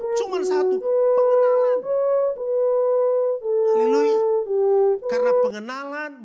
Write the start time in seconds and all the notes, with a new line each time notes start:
0.00 A#4
0.28 F#4
0.80 B4
1.82 C#5
2.36 B4
3.41 A4
4.45 G4
5.01 B4